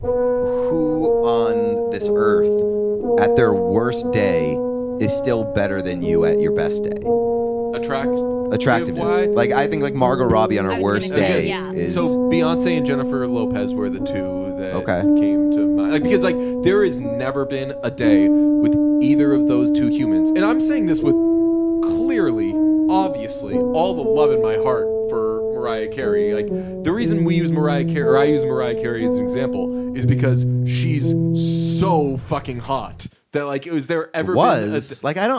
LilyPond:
\new Staff \with { instrumentName = "tuba" } { \time 4/4 \tempo 4 = 60 b4 ais4 gis4 ais4 | b4 cis'4 gis4 ais4 | b4 gis4 fis2 | b2 cis'4 d'4 |
b4 cis'4 d'2 | dis'4 e'4. dis'8 cis'8 b8 | a2 gis8 fis8 e4 | a4 b4 b,4 e4 | }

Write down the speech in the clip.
who on this earth at their worst day is still better than you at your best day? Attract Attractiveness. Why? Like, I think like Margot Robbie on her was worst gonna say, day yeah. is. so Beyonce and Jennifer Lopez were the two that Okay. came to mind. Like because like there has never been a day with either of those two humans, and I'm saying this with clearly, obviously, all the love in my heart for Mariah Carey. Like the reason we use Mariah Carey, or I use Mariah Carey as an example, is because she's so fucking hot that like was there ever was like I don't.